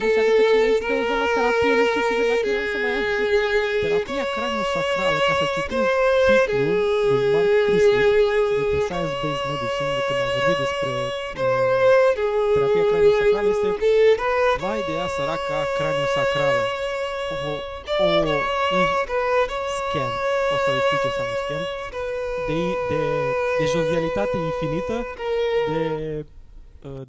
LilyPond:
\new Staff \with { instrumentName = "violin" } { \time 4/4 \tempo 4 = 74 a'4 ais'2 gis'4~ | gis'4 cis''2 c''4 | gis'2. cis''4~ | cis''2 c''4 gis'4~ |
gis'4 a'8 b'8 cis''2~ | cis''2 d''8 cis''4 b'8 | cis''2. b'4~ | b'2. ais'4 | }